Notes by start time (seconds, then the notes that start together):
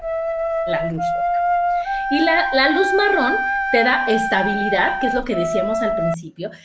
0.00 E5
0.96 F5
1.83 G5
5.29 E5